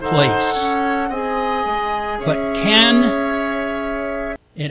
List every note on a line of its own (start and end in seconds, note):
0.00 0.55 D#4
0.00 1.10 A4
0.00 0.54 C5
0.00 1.12 F#5
0.54 1.09 C#4
0.54 1.08 C#5
1.09 1.63 C4
1.09 4.36 G#4
1.09 2.18 D#5
1.09 2.21 G#5
1.65 2.19 G#3
2.19 4.36 C#4
2.19 4.36 C#5
2.19 4.36 E5